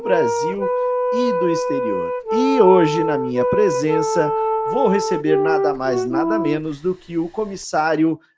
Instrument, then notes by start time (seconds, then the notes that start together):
saxophone
0.00 A#4
0.58 B4
2.23 A4
3.32 B4
3.84 A4
5.22 G4
5.82 F#4
6.07 E4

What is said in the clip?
Brasil e do exterior. E hoje, na minha presença, vou receber nada mais, nada menos do que o comissário